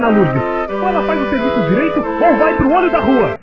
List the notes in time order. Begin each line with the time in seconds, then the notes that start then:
0.00 C4 D#4 G4 D#5
0.33 F4 A4
0.66 G3 G4 B4 D5
1.35 E3 G#4 E5
1.71 D5
2.01 A3 E4 A4 C5
2.66 A4 C5
2.72 E5
3.05 G4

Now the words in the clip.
na Lourdes. Ou ela faz o serviço direito, ou vai pro olho da rua.